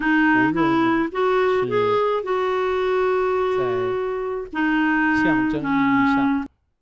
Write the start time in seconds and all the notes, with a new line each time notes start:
0.00 D#4
0.53 E4
1.12 F#4
1.67 G#4
2.23 F#4
4.53 D#4
5.60 C#4